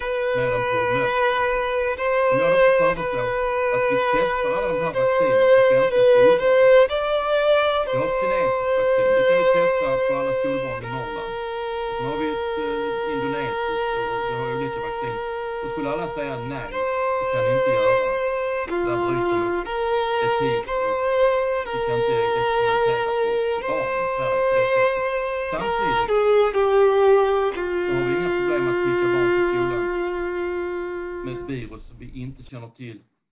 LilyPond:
\new Staff \with { instrumentName = "violin" } { \time 4/4 \tempo 4 = 61 b'2 c''4 b'4~ | b'4 c''4 b'8 c''8 d''4 | c''2. ais'4~ | ais'1~ |
ais'4 c''2 f'4 | ais'4 c''4 ais'2 | c''2 ais'8 gis'8 g'4 | f'1 | }